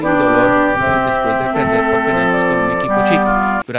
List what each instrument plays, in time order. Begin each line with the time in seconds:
0.00 bassoon B3, clarinet D4, oboe G4, flute D5
0.74 clarinet C4, bassoon C4, flute E5
1.52 bassoon A3, oboe A4
2.10 bassoon F3
2.31 flute D5
2.87 bassoon G3, clarinet B3, oboe G4
3.25 oboe F4